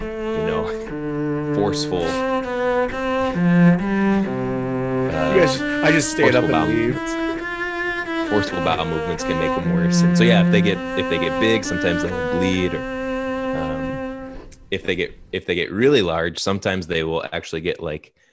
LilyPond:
\new Staff \with { instrumentName = "cello" } { \time 4/4 \tempo 4 = 134 a2 d2~ | d8 c'4 b4 c'4 f8~ | f8 g4 c2 c'8~ | c'8 d'4 dis'2 e'8~ |
e'8 f'4. e'8 d'8 c'8 ais8~ | ais8 c'4 f2~ f8 | c'2 d'4 b4 | c'1 | }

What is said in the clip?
you know forceful uh, you guys, I just stand up and leave. Forceful bowel movements can make them worse, and so yeah, if they get if they get big, sometimes they'll bleed, or um, if they get if they get really large, sometimes they will actually get like